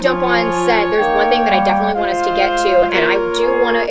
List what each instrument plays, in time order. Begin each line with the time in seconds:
0.00 bassoon F3, clarinet F4, oboe C#5, flute G#5
0.97 bassoon D#3, clarinet A#3, flute G5
1.48 bassoon G3
1.93 bassoon G#3, clarinet F4, oboe C5, flute F5
2.89 bassoon A#3, oboe A#4, flute C#5
3.41 oboe G#4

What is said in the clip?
jump on set, there's one thing that I definitely want us to get to, Okay. and I do want to